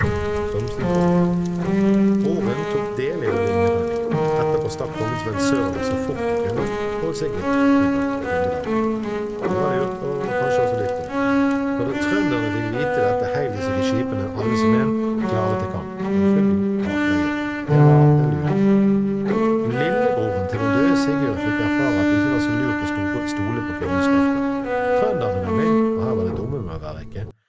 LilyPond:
\new Staff \with { instrumentName = "double bass" } { \time 4/4 \tempo 4 = 73 gis4 f4 g4 gis4 | ais4 dis4 dis'8 cis'8 c'8 ais8 | gis4 cis'4 b8 a8 gis8 fis8~ | fis8 b4 cis'4 d'4 b8~ |
b8 c'4 a4 fis4 g8~ | g8 d'4 d4 g4 a8 | b4 cis'4 d'2~ | d'4 cis'4 b4 a4 | }